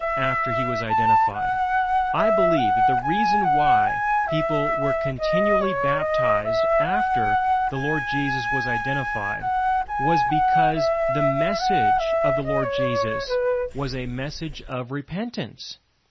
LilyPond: \new Staff \with { instrumentName = "flute" } { \time 4/4 \tempo 4 = 140 e''2 a''4 fis''4~ | fis''4 e''4 fis''4 gis''4 | fis''4 gis''4 e''2 | dis''4 cis''4 dis''4 e''4 |
fis''2 gis''2~ | gis''2 fis''4 gis''4 | fis''4 e''2 fis''4 | e''4 dis''8 cis''4. b'4 | }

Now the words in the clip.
after he was identified? I believe that the reason why people were continually baptized after the Lord Jesus was identified was because the message of the Lord Jesus was a message of repentance.